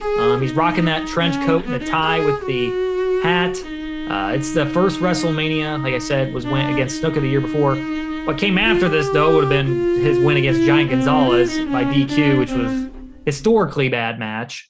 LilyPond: \new Staff \with { instrumentName = "viola" } { \time 4/4 \tempo 4 = 149 gis'4 dis'2 cis'4 | b8 dis'8 gis'4 fis'2~ | fis'4 dis'2.~ | dis'1 |
d'4 dis'2.~ | dis'4. f'8 g'2 | f'2 e'4 c'4 | f'8 dis'8 cis'4 d'4 c'4 | }